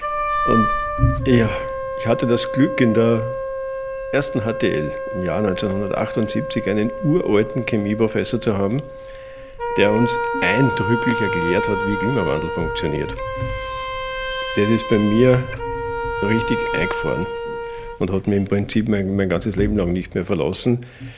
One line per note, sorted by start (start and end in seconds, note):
0.00 1.19 D5
1.19 9.59 C5
9.59 13.16 A#4
13.16 15.56 C5
15.58 17.98 A#4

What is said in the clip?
Und ja, ich hatte das Glück, in der ersten HTL im Jahr 1978 einen uralten Chemieprofessor zu haben, der uns eindrücklich erklärt hat, wie Klimawandel funktioniert. Das ist bei mir richtig eingefahren und hat mich im Prinzip mein, mein ganzes Leben lang nicht mehr verlassen.